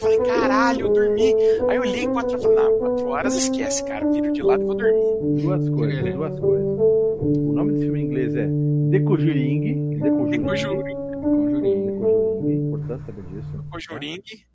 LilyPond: \new Staff \with { instrumentName = "tuba" } { \time 4/4 \tempo 4 = 150 a8 b8 c'4 gis4 a4 | b4 c'8 b8 a4 b4 | c'4 cis'4 d'4 g4 | a4 d2 fis4 |
g4 a4 d2~ | d1~ | d4 d'4 cis'2 | d'4 g4 a4 d4 | }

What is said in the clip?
falei, caralho, eu dormi. Aí eu olhei 4 horas, falei, não, 4 horas esquece, cara. Viro de lado e vou dormir. Duas coisas, duas coisas. O nome desse filme em inglês é The Conjuring. The Conjuring. Conjuring, Conjurinho. The Conjuring. Importante saber disso. Conjuring.